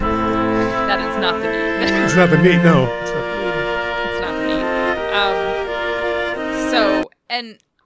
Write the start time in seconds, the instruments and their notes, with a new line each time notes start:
0.00 cello A2 C4, oboe E4, clarinet A4
0.69 cello A3
1.40 cello E4, oboe A4, clarinet C5
1.75 cello G3
2.12 cello F3 F4
2.82 cello A#3, oboe A#4, clarinet D5
4.23 cello C4 D#4, clarinet D#5
4.60 cello F4, oboe A4
4.95 cello A#3 G4, oboe A#4
5.66 cello F4, clarinet D5
6.34 cello C4 D#4, clarinet D#5
6.73 oboe A4